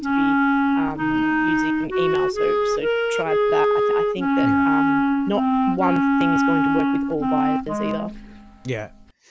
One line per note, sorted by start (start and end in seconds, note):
0.00 0.92 C#4
0.94 1.87 D#4
1.88 2.32 F#4
2.32 2.79 G#4
2.80 3.25 A#4
3.25 4.16 G#4
4.16 5.31 C#4
5.31 5.76 C4
5.76 7.14 C#4
7.17 7.63 C4
7.64 8.10 G#3